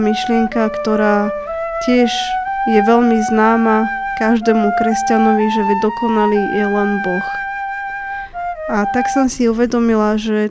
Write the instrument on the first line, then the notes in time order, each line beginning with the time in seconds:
flute
0.00 F#5
0.50 D5
1.46 E5
1.96 F#5
2.44 G5
2.91 F#5
3.40 G5
4.41 F5
4.90 G5
5.37 A5
5.87 A#5
6.34 G5
8.33 F5
8.55 D#5
8.80 G5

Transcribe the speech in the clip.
myšlienka, ktorá tiež je veľmi známa každému kresťanovi, že dokonalý je len Boh. A tak som si uvedomila, že